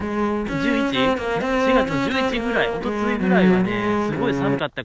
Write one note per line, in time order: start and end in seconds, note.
0.00 0.46 G#3
0.48 0.94 C#4
0.94 1.17 C4
1.17 1.41 A#3
1.41 1.87 C4
1.87 2.11 C#4
2.11 2.33 C4
2.33 2.80 A#3
2.84 3.19 G#3
3.19 3.65 F#3
3.65 4.12 G#3
4.15 4.59 C#3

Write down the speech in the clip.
11? え ?4 月の11ぐらい、おとついぐらいはね、すごい寒かった。